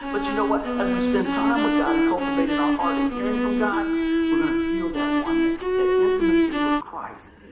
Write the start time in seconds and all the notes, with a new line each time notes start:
0.01 C#4
0.64 B3
1.24 C#4
1.54 D4
1.86 E4
2.17 C#4
2.47 D4
2.80 C#4
3.10 B3
3.72 E4
4.93 D4
5.25 E4
5.61 F#4
6.19 E4
6.52 D4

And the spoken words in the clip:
But you know what? As we spend time with God and cultivating our heart and hearing from God, we're going to feel that oneness, that intimacy with Christ